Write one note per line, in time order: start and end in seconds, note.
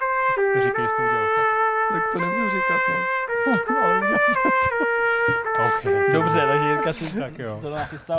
0.00 0.37 C5
0.37 0.73 G4
0.73 2.18 A4
2.18 3.28 C5
3.28 3.65 A#4
3.66 4.01 A4
4.01 4.35 D5
4.35 4.70 C5
4.70 5.43 A#4
5.44 5.81 A4
5.85 6.19 G4
6.19 6.92 A4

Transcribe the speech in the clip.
To jste říkali, že jsi to udělal. Tak to nebudu říkat, no. Ale udělal jsem to. OK. Dobře, takže Jirka si Tak jo. to nachystal.